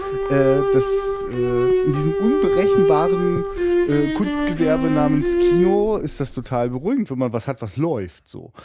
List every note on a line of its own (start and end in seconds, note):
0.00 1.30 G4
1.32 1.93 F#4
1.93 3.56 G4
3.56 3.89 F4
3.89 4.21 D#4
4.24 4.56 D4
4.57 5.21 C4
5.21 5.86 F4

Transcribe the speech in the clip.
Äh, das äh, in diesem unberechenbaren äh, Kunstgewerbe namens Kino ist das total beruhigend, wenn man was hat, was läuft so.